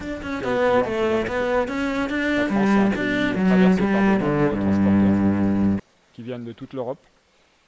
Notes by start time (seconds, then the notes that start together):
0.00 D4
0.22 C#4
0.43 B3
0.84 A3
1.27 B3
1.68 C#4
2.09 D4
2.49 G3
2.95 D4
3.35 F#3
3.80 G3
4.20 D3
4.51 G2